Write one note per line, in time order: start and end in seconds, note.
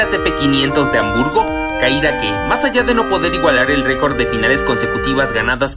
0.00 0.67 D#4
0.00 0.67 G4
0.00 1.71 A#4
0.00 0.70 D#5
0.67 1.36 D4
0.67 1.35 F4
0.67 1.39 F5
1.35 2.04 D#4
1.35 2.76 G5
1.71 2.04 C5
2.04 2.73 B3
2.04 2.74 D4
2.04 2.73 D5
2.74 4.14 C4
2.74 5.50 G4
2.74 4.10 C5
2.74 4.09 D#5
4.09 5.51 G3
4.09 5.48 A#4
4.09 5.47 D5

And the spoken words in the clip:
ATP 500 de Hamburgo, caída que, más allá de no poder igualar el récord de finales consecutivas ganadas